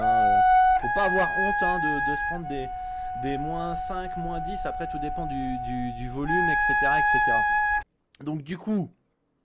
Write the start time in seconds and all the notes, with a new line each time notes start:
0.00 F#5
0.80 G#5
2.36 F#5
6.25 G#5